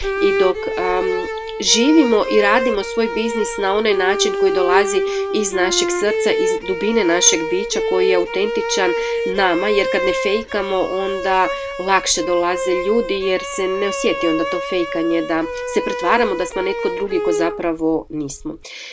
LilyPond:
\new Staff \with { instrumentName = "violin" } { \time 4/4 \tempo 4 = 109 g'4 a'2 ais'4 | c''4 ais'2 g'4~ | g'2 f'4 a'4 | ais'2 a'4 ais'4~ |
ais'4 c''2 cis''4~ | cis''2 c''2 | cis''1 | b'2 ais'4 gis'4 | }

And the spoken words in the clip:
i dok živimo i radimo svoj biznis na onaj način koji dolazi iz naše našeg srca, iz dubine našeg bića koji je autentičan nama, jer kad ne fejkamo onda lakše dolaze ljudi jer se ne osjeti onda to fejkanje da se pretvaramo da smo netko drugi ko zapravo nismo.